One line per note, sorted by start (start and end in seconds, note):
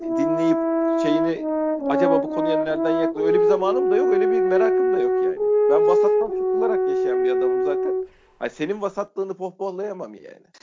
0.00 1.34 E4
1.34 1.78 D#4
1.78 2.23 C#4
2.23 2.67 D#4
2.69 3.13 E4
3.15 3.58 G#4
3.58 5.36 F#4
5.36 6.26 G#4
6.28 8.07 F#4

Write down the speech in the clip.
dinleyip şeyini acaba bu konuya nereden yaklaşıyor? Öyle bir zamanım da yok. Öyle bir merakım da yok yani. Ben vasattan sıkılarak yaşayan bir adamım zaten. Hani senin vasatlığını pohpohlayamam yani.